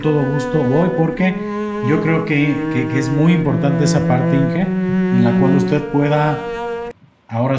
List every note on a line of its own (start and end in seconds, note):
0.03 1.17 B3
1.17 2.29 G#3
2.29 3.45 D#3
3.46 4.60 E3
4.60 5.75 F#3
5.76 6.91 A#3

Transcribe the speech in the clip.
todo gusto voy porque yo creo que, es muy importante esa parte, Inge, en la cual usted pueda, ahora